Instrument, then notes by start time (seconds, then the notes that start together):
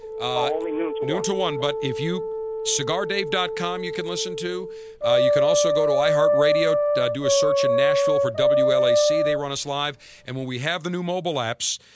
horn
0.00 A4
5.01 D5
7.21 C#5
8.34 D5